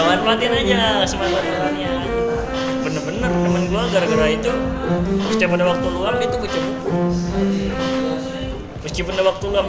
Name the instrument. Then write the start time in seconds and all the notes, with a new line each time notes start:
double bass
0.00 D4
0.19 A3
0.41 A#3
0.61 G3
0.80 C4
1.17 F4
1.42 E4
1.61 D4
1.82 C4
2.05 A#3
2.45 C4
3.22 F3
4.05 A3
4.43 C4
4.87 F3
5.04 G3
5.27 A3
5.45 F3
5.67 C4
6.04 B3
6.46 C4
6.89 F3
7.30 G3
7.71 C4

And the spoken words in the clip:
manfaatin aja semangat-manfaatnya kan? Bener-bener temen gue gara-gara itu setiap ada waktu luang dia tuh baca buku. Meskipun ada waktu luang